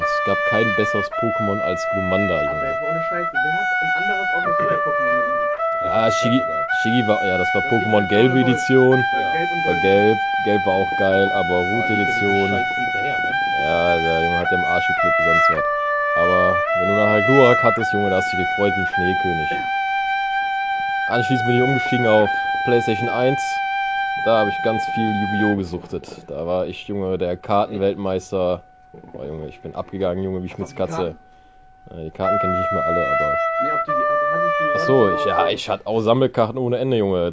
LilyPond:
\new Staff \with { instrumentName = "trumpet" } { \time 4/4 \tempo 4 = 54 d''4 e''2 fis''4 | d''4 e''4 fis''2 | g''2 fis''2 | g''4 fis''8 e''8 d''4 e''4 |
fis''4 g''2 fis''4 | g''2. fis''4~ | fis''1~ | fis''4 e''4. d''4. | }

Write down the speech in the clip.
Es gab kein besseres Pokémon als Glumanda, Aber Junge. jetzt mal ohne Scheiße. Wer hat ein anderes außer das Feuer-Pokémon genommen? Ja, Shigi, Shigi war, ja, das war Das Pokémon Gold. Edition. Ja. Gelb und War Gold. gelb, gelb war auch geil, aber dem Edition. Ne? Ja, der Junge hat im Arsch geklebt wie sonst was. Aber wenn du nachher Glurak hattest, Junge, da hast du dich gefreut wie ein Schneekönig. Anschließend bin ich umgestiegen auf PlayStation 1. Da habe ich ganz viel Yu-Gi-Oh! gesuchtet. Da war ich, Junge, der Kartenweltmeister. Boah, Junge, ich bin abgegangen, Junge, wie Schmitzkatze. Äh, Die Karten kenne ich nicht mehr alle, aber. Nee, ob die, die hattest du. Achso, ich, ja, auch- ich hatte auch Sammelkarten ohne Ende, Junge.